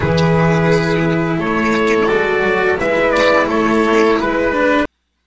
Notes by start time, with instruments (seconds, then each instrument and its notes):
0.00 double bass E3, cello E4, violin G#4, trumpet B4
1.37 double bass A3, violin A4, trumpet C#5
2.08 double bass G#3, cello F#4, trumpet D5
2.43 double bass F#3
2.78 double bass G#3, cello E4, violin B4, trumpet E5
3.11 trumpet D5
3.46 double bass A3, violin A4, trumpet C#5
4.19 double bass G#3, violin B4, trumpet B4
4.52 cello D4